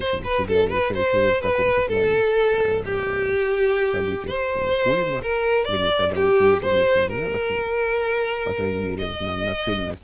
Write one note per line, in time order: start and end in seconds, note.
0.00 0.22 C5
0.24 0.47 B4
0.47 0.69 A4
0.69 0.93 B4
0.94 1.41 C5
1.41 1.88 B4
1.88 2.82 A4
2.85 4.26 G4
4.27 5.21 C5
5.22 5.64 A#4
5.64 6.12 D5
6.15 6.62 G4
6.62 7.08 C5
7.08 8.97 A#4
8.98 9.92 D#5